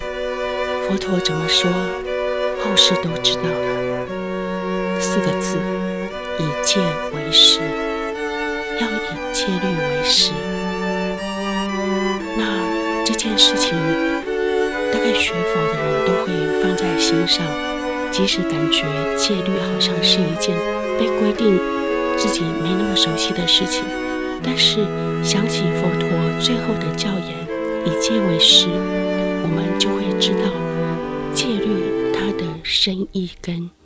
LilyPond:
<<
  \new Staff \with { instrumentName = "violin" } { \time 4/4 \tempo 4 = 59 d''4 fis''4 d''8 cis''8 d''4 | cis''2 d''4 e''4 | fis''4 g''4 a''4 ais''8 b''8 | a''4 g''4 fis''4 e''4 |
fis''2 e''4 dis''4~ | dis''4 cis''4 fis''2 | e''2. c''4 | d''4 b'2 a'4 | }
  \new Staff \with { instrumentName = "violin" } { \time 4/4 b'4 cis''4 b'8 ais'8 b'4 | ais'2 b'4 a'4~ | a'4 b'4 d''2 | cis''4 b'4 a'8 b'8 cis''8 b'8 |
a'4 d''8 b'8 cis''2 | c''4 gis'4 cis''4 b'8 fis'8 | gis'2. e'4 | d'2 g'2 | }
  \new Staff \with { instrumentName = "viola" } { \time 4/4 fis'1~ | fis'2. e'4 | d'2 a'4 g'8 fis'8 | e'4 d'8 e'8 fis'8 gis'8 a'8 g'8 |
fis'8 e'8 d'4 e'8 gis'8 a'4 | gis'8 fis'8 e'2 dis'4 | b2. a4~ | a4 g8 a8 b4 e'4 | }
  \new Staff \with { instrumentName = "cello" } { \time 4/4 b4 ais4 b4 b,4 | fis2 b4 cis'4 | d'4 b4 fis4 g4 | a4 b8 cis'8 d'4 a4 |
d'8 cis'8 b4 cis'4 fis4 | gis4 cis'8 b8 a4 b4 | e2. a4 | fis4 g8 fis8 e8 d8 c4 | }
>>